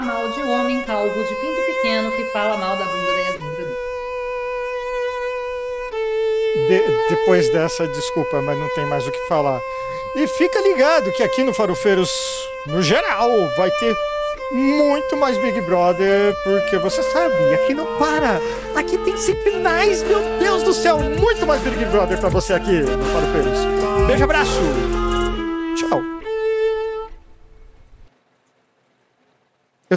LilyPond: \new Staff \with { instrumentName = "violin" } { \time 4/4 \tempo 4 = 71 cis''4 c''2 cis''4 | b'2. a'4~ | a'4 b'2 c''4~ | c''2. d''4~ |
d''4 c''2 d''4 | c''4 ais'4 a'2~ | a'2. g'4~ | g'4. f'8 e'4 a'4 | }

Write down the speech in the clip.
mal de homem calvo de pinto pequeno que fala mal da bunda da Yasmin Brunet. De, depois dessa, desculpa, mas não tem mais o que falar. E fica ligado que aqui no Farofeiros, no geral, vai ter muito mais Big Brother, porque você sabe, aqui não para. Aqui tem sempre mais, meu Deus do céu, muito mais Big Brother para você aqui no Farofeiros. Beijo, abraço. Tchau. Eu